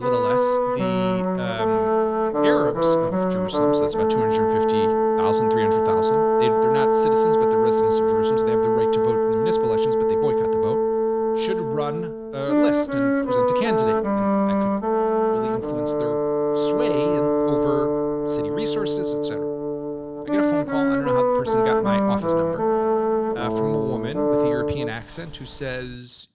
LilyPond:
\new Staff \with { instrumentName = "bassoon" } { \time 4/4 \tempo 4 = 77 b4 fis4 a4 d8 e8 | fis8 d8 a2.~ | a1~ | a1 |
d'8 cis'8 b8 a8 g4 a4 | d1~ | d2 d'8 cis'8 b8 a8 | g8 e8 a4 a,4 d4 | }